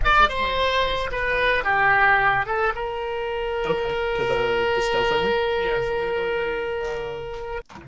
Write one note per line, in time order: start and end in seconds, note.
0.04 0.28 D5
0.28 1.10 C5
1.11 1.64 B4
1.64 2.45 G4
2.45 2.73 A4
2.75 7.62 A#4